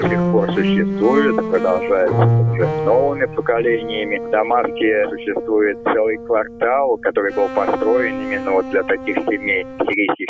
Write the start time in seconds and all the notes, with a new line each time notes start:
0.02 F3
0.53 G3
1.02 A3
1.56 A#3
2.09 A#2
2.60 D#3
3.64 A#3
7.28 C4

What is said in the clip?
сих пор существуют продолжаются уже новыми поколениями. В Дамаске существует целый квартал, который был построен именно вот для таких семей сирийских